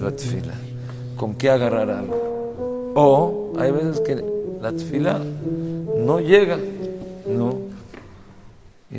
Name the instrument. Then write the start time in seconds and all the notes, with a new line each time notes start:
tuba
0.00 C#3
0.23 B2
1.60 B3
2.07 A#3
2.57 B3
3.03 G#3
3.50 E3
3.92 A3
4.19 G#3
4.44 F#3
4.66 E3
4.88 D3
5.41 E3
5.86 A3
6.30 G3
6.78 F#3
7.24 G3